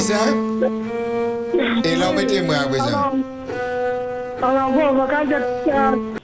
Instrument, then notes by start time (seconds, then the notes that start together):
double bass
0.00 A3
0.86 A#3
1.73 C4
3.51 B3
4.40 C4
5.27 B3
5.73 A3